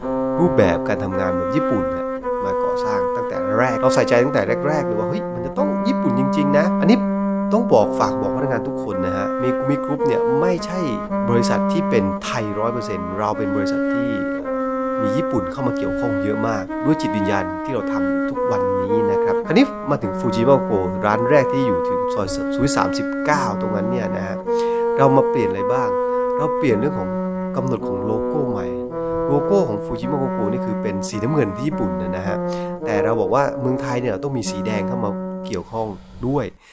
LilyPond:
\new Staff \with { instrumentName = "bassoon" } { \time 4/4 \tempo 4 = 54 c4 c'4 b4 c'4 | f4 g2 c4 | c'4 ais8 gis8 g4 gis4 | cis'4 c'4 cis'4 dis'4 |
cis'8 b8 ais8 gis8 fis4 b4 | cis'4 fis4 ais4 b4 | fis4 b,4 e4 fis4 | gis8 fis8 f8 dis8 cis4 fis4 | }